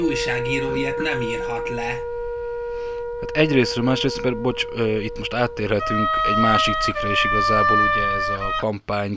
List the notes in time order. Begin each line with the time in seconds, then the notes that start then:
0.00 A#4
5.78 D#5
6.94 D5
8.39 D#5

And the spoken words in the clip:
újságíró ilyet nem írhat le. Hát egyrésztről, másrészt, mert bocs, ö, itt most áttérhetünk egy másik cikkre is igazából, ugye ez a kampány,